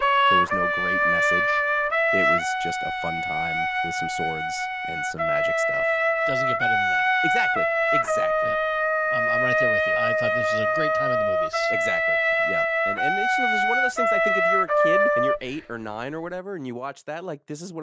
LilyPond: \new Staff \with { instrumentName = "trumpet" } { \time 4/4 \tempo 4 = 125 cis''4 d''2. | e''4 fis''2.~ | fis''2~ fis''8. e''4~ e''16~ | e''4.~ e''16 fis''2 e''16~ |
e''8. dis''2.~ dis''16~ | dis''1 | e''2. fis''4~ | fis''4 e''4. d''4. | }